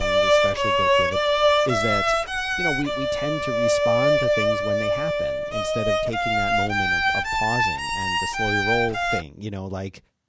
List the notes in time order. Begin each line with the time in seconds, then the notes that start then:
0.00 D5
0.56 C#5
1.11 D5
1.68 E5
2.27 F#5
2.85 D5
5.51 D#5
6.12 F5
6.69 G5
7.24 A5
7.78 A#5
8.33 G5
8.93 F5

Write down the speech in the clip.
I'm especially guilty of it is that you know, we, we tend to respond to things when they happen instead of taking that moment of, of pausing and the slow roll thing, you know, like